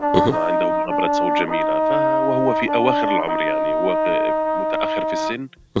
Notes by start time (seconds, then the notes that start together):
0.00 D4
0.31 D#4
0.88 D4
1.49 D#4
2.66 D4
3.28 D#4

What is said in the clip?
عنده نبرة صوت جميلة وهو في أواخر العمر يعني هو متأخر في السن.